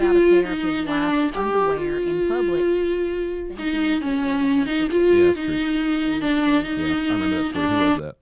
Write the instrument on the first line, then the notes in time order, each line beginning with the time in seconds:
viola
0.00 F4
0.44 D#4
0.86 D4
1.34 G4
1.77 F4
3.58 D#4
4.01 C#4
4.65 D#4
4.91 F4
5.35 D#4
6.21 D4
6.63 D#4
7.54 D4